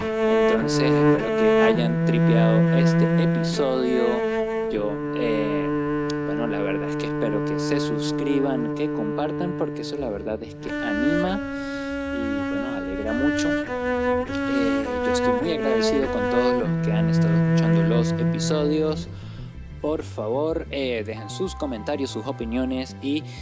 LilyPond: \new Staff \with { instrumentName = "cello" } { \time 4/4 \tempo 4 = 101 a4 d4 a4 e4~ | e2 a2 | d1~ | d1~ |
d2 d'4 cis'4~ | cis'2 d'4 b4 | cis'4 b4 a4 b4 | e1 | }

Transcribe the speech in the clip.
Entonces espero que hayan tripeado este episodio. Yo, eh, bueno, la verdad es que espero que se suscriban, que compartan, porque eso la verdad es que anima y bueno, alegra mucho. Eh, yo estoy muy agradecido con todos los que han estado escuchando los episodios. Por favor, eh, dejen sus comentarios, sus opiniones y